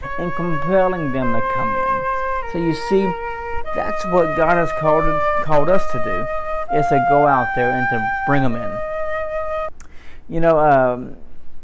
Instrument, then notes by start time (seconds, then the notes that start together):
flute
0.01 C#5
1.21 C5
2.42 A#4
3.64 D#5
4.83 D5
5.45 D#5
6.67 F5
7.26 G5
8.48 D#5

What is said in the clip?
and compelling them to come in. So you see, that's what God has called called us to do, is to go out there and to bring them in. You know, um,